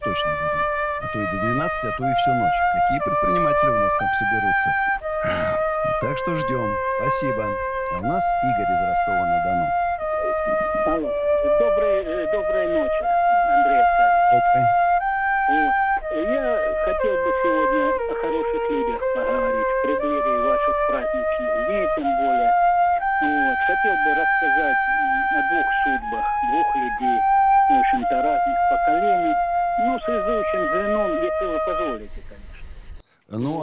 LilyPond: \new Staff \with { instrumentName = "flute" } { \time 4/4 \tempo 4 = 60 d''4 dis''4 f''4 d''4 | g''4 dis''4 c''2 | f''2 dis''4 d''4 | dis''4 f''2 g''4 |
dis''4 c''4 ais'4 c''4 | d''4 dis''4 f''4 g''4~ | g''2 gis''4 g''4 | f''2 dis''2 | }